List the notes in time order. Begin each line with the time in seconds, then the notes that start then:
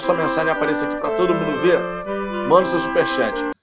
0.00 C4 E4 G4 C5
0.50 B3 D4 D5
1.00 A3 A4 C5 E5
1.27 G3
1.53 F3 D5
2.04 G3 G4 B4
2.29 F4
2.54 C3 E4 G4 C5
3.07 C4
3.29 A#3 D4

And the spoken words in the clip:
sua mensagem apareça aqui para todo mundo ver? Manda o seu superchat.